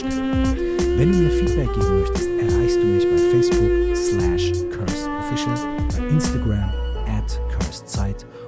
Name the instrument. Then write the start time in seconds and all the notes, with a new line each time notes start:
viola
0.00 C4
0.56 F4
1.64 G4
2.15 F4
4.85 D4
5.97 B3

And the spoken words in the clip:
Wenn du mir Feedback geben möchtest, erreichst du mich bei Facebook slash curseofficial, bei Instagram at cursedzeit